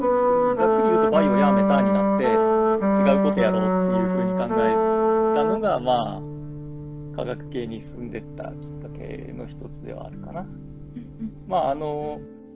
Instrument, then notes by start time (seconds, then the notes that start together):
bassoon
0.00 B3
0.56 A3
1.12 G3
2.22 A3
2.80 G3
3.35 F#3
4.48 A3
5.58 D3